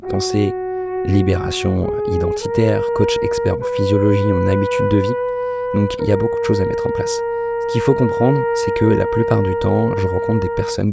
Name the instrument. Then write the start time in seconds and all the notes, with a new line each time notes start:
horn
0.02 F#4
1.82 G#4
2.40 A#4
3.61 B4
5.98 A#4